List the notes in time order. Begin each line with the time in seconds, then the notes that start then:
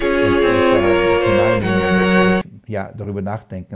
0.00 C#4 F4 G#4 C#5
0.42 C4
0.80 A#3 A#4
1.20 C5
1.61 F#3 A#4 C#5 F#5